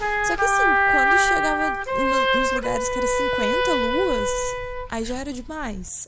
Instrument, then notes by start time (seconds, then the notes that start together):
oboe
0.00 G#4
0.37 G4
1.86 C5
2.62 B4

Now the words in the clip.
Só que assim, quando chegava uma, nos lugares que era 50 luas, aí já era demais.